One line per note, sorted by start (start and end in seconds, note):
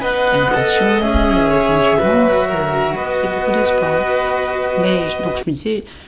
0.00 0.99 B3
0.00 0.49 B4
0.00 1.48 D#5
0.00 1.00 F#5
0.54 1.01 A4
0.99 1.97 C#4
0.99 1.99 G#4
0.99 2.95 E5
1.49 1.98 C#5
1.98 2.97 F#3
1.98 5.43 F#4
1.98 2.47 B4
2.48 2.94 A#4
2.94 5.43 B3
2.94 5.40 B4
2.94 5.41 D#5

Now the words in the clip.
la natation, l'endurance, euh, on faisait beaucoup de sport. Hein. Mais donc je me disais,